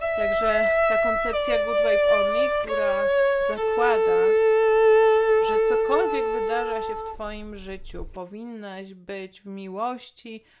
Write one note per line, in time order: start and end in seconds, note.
0.00 1.32 E5
1.32 2.67 D5
2.68 3.56 C#5
3.56 7.14 A4